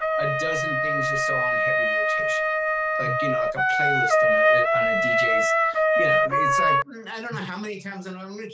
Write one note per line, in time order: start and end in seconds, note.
0.00 3.55 D#5
3.56 4.10 F#5
4.10 4.64 D#5
4.64 5.73 E5
5.74 6.29 D#5
6.30 6.82 C#5